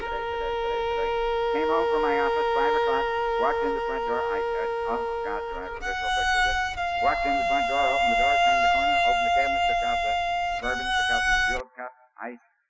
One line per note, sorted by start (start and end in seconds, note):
0.00 5.80 A#4
5.80 6.76 F#5
6.76 10.61 F5
10.61 11.58 F#5